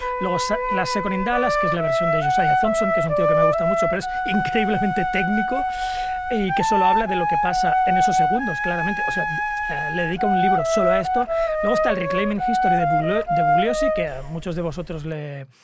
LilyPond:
\new Staff \with { instrumentName = "flute" } { \time 4/4 \tempo 4 = 136 b'2. d''4 | e''4 fis''4 e''4 d''4 | e''4 fis''2.~ | fis''2~ fis''8. g''16 a''4 |
gis''4 fis''2 gis''4~ | gis''2. fis''4 | e''4 fis''8 e''8 dis''4 cis''4 | fis''4 f''8 dis''8 f''4 dis''4 | }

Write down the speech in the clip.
Luego la Second in Dallas, que es la versión de Josiah Thompson, que es un tío que me gusta mucho, pero es increíblemente técnico y que solo habla de lo que pasa en esos segundos, claramente. O sea, eh, le dedica un libro solo a esto. Luego está el Reclaiming History de, Buglio- de Bugliosi, que a muchos de vosotros le,